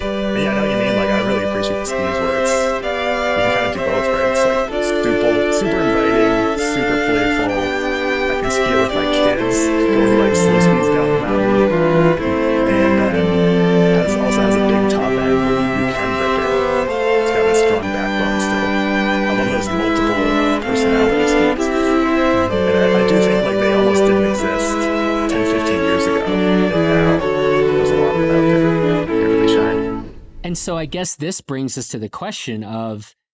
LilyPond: <<
  \new Staff \with { instrumentName = "violin" } { \time 4/4 \tempo 4 = 64 d''2 e''4 f''4 | e''4 d''4 e''4 f''4 | g''4 e''8 d''8 c''2 | b'4 c''4 d''2 |
e''2 f''4 g''4~ | g''4 e''4 f''4 e''4 | d''2 e''4 cis''4 | d''4 cis''8 b'4. a'4 | }
  \new Staff \with { instrumentName = "violin" } { \time 4/4 b'2 c''4 d''4 | c''4 a'2. | g'2 a'2 | g'8 f'8 e'4 a'4 g'4~ |
g'4 c''2 b'4~ | b'2 a'4 g'8 c''8~ | c''4 b'2 a'4~ | a'8 gis'8 a'4. gis'8 e'4 | }
  \new Staff \with { instrumentName = "viola" } { \time 4/4 g'1~ | g'4 f'4 e'4 d'4~ | d'4 c'8 d'8 e'4 d'4~ | d'4 c'2 b4 |
c'4 g'4 a'4 d'4~ | d'4 e'8 d'8 c'8 d'8 e'4 | a'4 g'4 e'2 | d'8 e'8 fis'4 e'8. d'16 cis'4 | }
  \new Staff \with { instrumentName = "cello" } { \time 4/4 g2 c'4 b4 | c'4 d'4 cis'4 d'4 | b4 c'8 b8 a8 g8 f8 d8 | g8 e8 a8 g8 f4 g4 |
c4 c'8 b8 a4 g4~ | g4 gis4 a8 b8 c'4 | fis4 g4 gis4 a8 cis'8 | fis8 e8 d4 e4 a,4 | }
>>